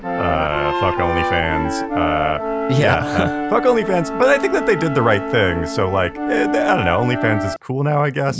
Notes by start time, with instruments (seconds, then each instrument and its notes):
0.00 bassoon F3, clarinet C4, oboe A4, flute F5
0.36 oboe A#4, flute G5
0.49 bassoon F4, clarinet F4, oboe C5, flute A5
0.93 bassoon B3, oboe D5, flute G5
1.41 bassoon C#4, clarinet E4, oboe A4, flute A5
1.63 flute G5
1.87 bassoon D4, clarinet D4, flute F5
2.33 bassoon A3, clarinet C#4, flute E5
2.84 bassoon D3, clarinet D4, flute F#5
3.76 bassoon A3, clarinet C#4, flute E5
6.12 bassoon D4, clarinet D4, flute F#5
7.10 oboe G4, flute E5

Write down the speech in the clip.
Uh, fuck OnlyFans. Uh, Yeah. uh, fuck OnlyFans. But I think that they did the right thing. So, like, eh, I don't know. OnlyFans is cool now, I guess.